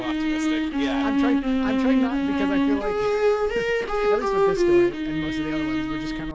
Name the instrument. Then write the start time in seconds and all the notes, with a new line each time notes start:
viola
0.00 D#4
0.72 C#4
1.42 C4
2.09 C#4
2.81 G#4
3.50 A#4
3.88 G#4
4.21 G4
4.56 F4
4.92 D#4